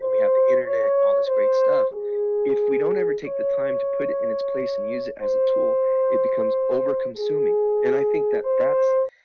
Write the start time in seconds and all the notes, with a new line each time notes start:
0.00 C5
0.64 C#5
1.26 C5
1.92 G#4
3.24 C#5
5.19 C5
7.14 G#4
8.43 C5